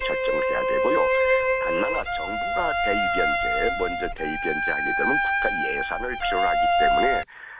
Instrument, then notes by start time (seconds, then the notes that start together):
violin
0.00 C5
2.05 F5
4.17 G5
6.20 F5